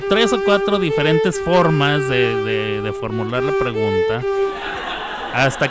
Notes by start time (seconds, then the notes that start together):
0.00 G4
0.88 A4
1.32 G4
3.07 F#4
3.35 G4
3.74 A4
4.20 G4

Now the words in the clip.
tres o cuatro diferentes formas de formular la pregunta. Hasta